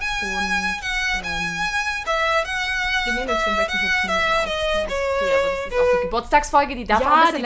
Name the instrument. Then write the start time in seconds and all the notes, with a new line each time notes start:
violin
0.00 G#5
0.81 F#5
1.23 G#5
2.06 E5
2.44 F#5
3.28 E5
3.68 F#5
4.08 E5
4.46 D#5
4.88 C#5
5.70 B4